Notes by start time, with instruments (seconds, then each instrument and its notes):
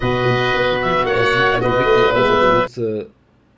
0.00 tuba B2, horn F#4, oboe B4 D#5
0.54 tuba B3
0.81 oboe E5
1.05 tuba A#3, oboe C#5 F#5
1.61 tuba B3, oboe B4 D#5
1.84 tuba A3
2.14 tuba G#3, horn B3, oboe E5
2.40 tuba F#3